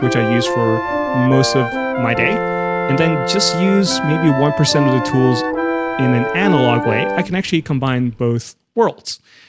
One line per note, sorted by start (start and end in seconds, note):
0.00 0.43 E4
0.00 0.43 G4
0.00 0.84 C5
0.00 0.44 G5
0.43 1.71 F4
0.43 0.63 F4
0.43 1.30 A5
0.63 0.84 E4
0.84 1.05 D4
0.84 1.69 D5
1.05 1.27 C4
1.28 1.71 A#3
1.28 1.94 G5
1.71 2.13 C4
1.71 2.13 E4
1.71 4.06 C5
1.94 3.86 F5
2.13 3.86 F3
2.13 3.83 A4
3.85 4.28 C4
3.85 4.70 E4
3.85 4.27 G5
4.07 4.27 A#4
4.27 4.70 C#4
4.27 4.67 E5
4.27 5.55 A5
4.67 5.13 D4
4.67 5.10 F4
4.67 4.99 D5
4.99 5.09 C5
5.10 5.55 D#4
5.10 5.53 F#4
5.10 5.97 B4
5.54 6.39 E4
5.54 5.98 E4
5.54 6.39 G5
5.97 6.40 C#4
5.97 6.82 A4
6.39 6.82 D4
6.39 7.29 D4
6.39 6.82 F#5
6.82 7.25 G3
6.82 7.27 B4
6.82 7.25 G5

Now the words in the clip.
which I use for most of my day, and then just use maybe 1% of the tools in an analog way, I can actually combine both worlds.